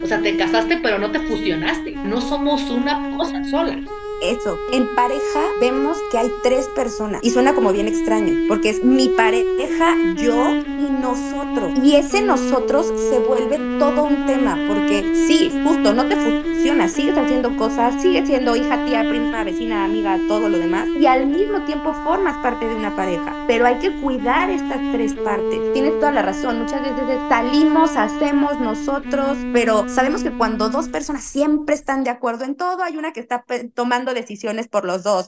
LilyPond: \new Staff \with { instrumentName = "viola" } { \time 4/4 \tempo 4 = 62 e'4 dis'4 cis'2 | gis'2.~ gis'8 fis'8 | e'4 fis'4 e'8 d'8 cis'4~ | cis'8 b8 a4 b8 cis'8 d'8 e'8 |
cis'8 d'8 e'8 d'8 cis'4 d'4 | e'2 d'2~ | d'4 cis'4 a4 d'4~ | d'2 b2 | }